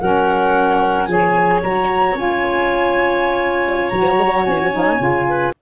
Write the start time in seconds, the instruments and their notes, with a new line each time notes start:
0.00 tuba F#3, saxophone C#4, clarinet A#4, flute F#5
1.05 tuba F3, saxophone G#4, clarinet C#5, flute G#5
1.63 tuba F#3, saxophone F#4, flute A#5
2.14 tuba C#4, saxophone F4, flute G#5
3.89 tuba F#3, saxophone F#4, flute A#5
4.44 tuba C#4, flute G#5
4.72 saxophone D#4
4.98 tuba C#3, saxophone F4
5.29 clarinet B4